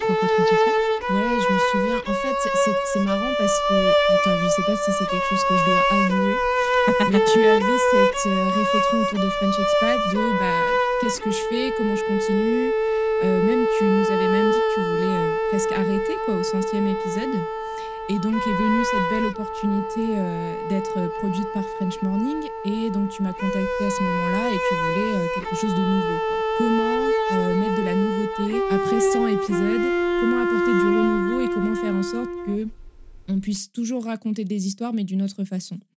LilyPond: \new Staff \with { instrumentName = "violin" } { \time 4/4 \tempo 4 = 59 a'4 b'4 cis''4 d''4~ | d''4 cis''4 b'4 a'8 b'8 | cis''4 d''4 b'4 a'4~ | a'1~ |
a'2 b'4 a'4~ | a'2. b'4~ | b'4 a'2. | g'4 f'2. | }